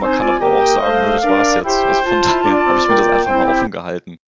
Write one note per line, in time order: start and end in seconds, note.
0.00 0.39 C4
0.00 0.20 D#4
0.00 0.20 C5
0.00 0.41 G#5
0.20 0.39 F4
0.20 0.39 D5
0.39 0.80 A#3
0.39 0.79 G4
0.39 1.21 D#5
0.39 0.80 G5
0.79 1.22 A3
0.79 1.20 C5
0.79 1.62 F5
1.21 1.62 D4
1.21 1.63 A#4
1.21 1.62 D5
1.62 2.03 E4
1.62 2.03 G4
1.62 2.44 C5
1.62 2.04 G5
2.03 3.26 F4
2.03 2.26 F4
2.03 2.86 A5
2.26 2.44 E4
2.44 2.64 D4
2.44 3.25 D5
2.65 2.85 C4
2.87 3.27 A#3
2.87 3.67 G5
3.25 3.67 C4
3.25 3.67 E4
3.25 3.45 C5
3.45 3.66 G4